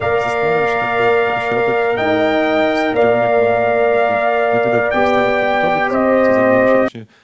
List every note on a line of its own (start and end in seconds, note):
0.00 1.97 A#3
0.00 4.93 A#4
0.00 1.96 D5
0.00 1.96 F5
1.96 2.92 D#4
1.96 2.95 D#5
1.96 2.94 G5
2.92 4.89 A#3
2.92 5.88 D5
2.92 4.90 F5
4.90 5.91 B3
4.90 6.88 G4
4.90 5.89 G5
5.88 6.88 C4
5.88 6.86 C5
5.88 6.88 D#5